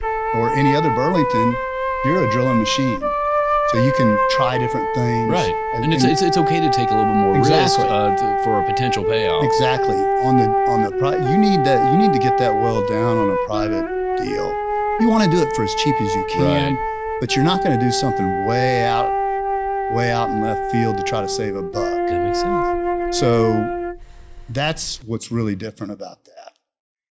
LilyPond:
\new Staff \with { instrumentName = "flute" } { \time 4/4 \tempo 4 = 80 a'4. b'8 c''2 | d''4 c''4 a'2 | g'1 | a'4 g'4. fis'8 g'4~ |
g'4 b'4 e'8 fis'8 gis'4 | a'2. g'4~ | g'1~ | g'4 f'2. | }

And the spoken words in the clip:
or any other Burlington, you're a drilling machine, so you can try different things. right. And, it's, it's it's okay to take a little bit more Exactly. risk uh, to, for a potential payoff. exactly on the on the pri- you need that you need to get that well down on a private deal. You want to do it for as cheap as you can, Right. But you're not going to do something way out way out in left field to try to save a buck. That makes sense. So that's what's really different about that.